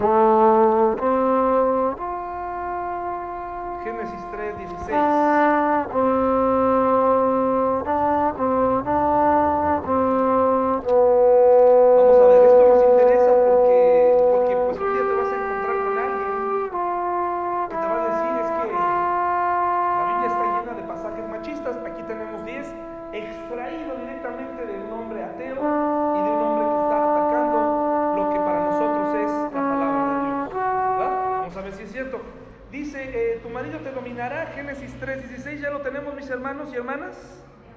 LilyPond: \new Staff \with { instrumentName = "trombone" } { \time 4/4 \tempo 4 = 61 a4 c'4 f'2~ | f'4 d'4 c'2 | d'8 c'8 d'4 c'4 b4~ | b2. g'4~ |
g'4 f'4 e'4 f'4~ | f'4 e'2.~ | e'2 d'2~ | d'2 cis'4 fis'4 | }